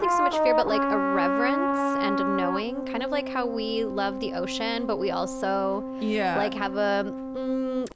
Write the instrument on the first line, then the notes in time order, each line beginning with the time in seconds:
trombone
0.00 F4
0.31 D#4
0.67 C#4
2.62 C4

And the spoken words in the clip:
think so much fear, but like a reverence and a knowing, kind of like how we love the ocean, but we also Yeah. like have a. Mm,